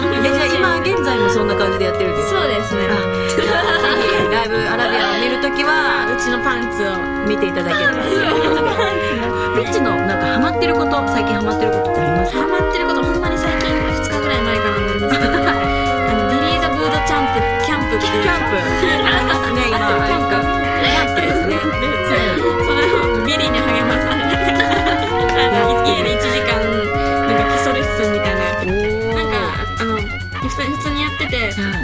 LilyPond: <<
  \new Staff \with { instrumentName = "flute" } { \time 4/4 \tempo 4 = 67 cis''4. dis''8 e''4 dis''4~ | dis''4 cis''2.~ | cis''8. dis''2 f''4~ f''16~ | f''8. fis''8 f''8 dis''2~ dis''16~ |
dis''8. f''2 g''4 gis''16~ | gis''2 f''2 | dis''4 cis''4 dis''4 f''4 | fis''8 f''8 dis''4 f''4 dis''4 | }
  \new Staff \with { instrumentName = "oboe" } { \time 4/4 gis'4 ais'8 c''8 cis''2 | c''4 gis'2.~ | gis'4~ gis'16 ais'8 c''8 ais'8 gis'4 ais'16~ | ais'4~ ais'16 gis'8 ais'4 gis'8 ais'8 c''16~ |
c''8. cis''2. c''16~ | c''8. dis''4~ dis''16 cis''2 | c''4 ais'4 gis'2 | ais'4 c''4 cis''4. c''8 | }
  \new Staff \with { instrumentName = "clarinet" } { \time 4/4 f'4 fis'4 gis'4 ais'4 | gis'4 f'2.~ | f'8. dis'4 gis'8 fis'8 f'8 dis'8 cis'16~ | cis'8. dis'8 f'8 g'8 f'8 dis'4 gis'16~ |
gis'2~ gis'8. ais'4 dis'16~ | dis'8. gis'2.~ gis'16~ | gis'8 fis'8 f'4 dis'4 cis'8 dis'8 | f'8 fis'8 gis'2. | }
  \new Staff \with { instrumentName = "bassoon" } { \time 4/4 cis'8 c'8 ais4 gis4 fis4 | gis4 cis2~ cis8. cis'16~ | cis'8. c'8 ais8 gis4 cis'8 c'8 ais16~ | ais16 gis8 dis4 dis'8 cis'8 c'4 gis16~ |
gis8. cis'4 c'4 ais4 gis16~ | gis8. c'4~ c'16 cis'2 | gis4 ais4 c'4 cis'4 | ais4 gis4 cis'4 gis4 | }
>>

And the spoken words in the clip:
え、じゃあ、今現在もそんな感じでやってるんですか？そうですねあ、じゃあ、ぜひライブアラビアを見るときは うちのパンツを見ていただければ。ピッチのなんかハマってること、最近ハマってることってありますか？ハマってることほんまに最近2日ぐらい前からなんですけど、 あのビリー・ザ・ブード・チャンプキャンプっていうキャンプ。ありますね今。キャンプ。キャンプですね。でそのビリーに励ます。あれなんか家で1時間 なんか基礎レッスンみたいなのやっておおなんかあの普通にやってて、はい。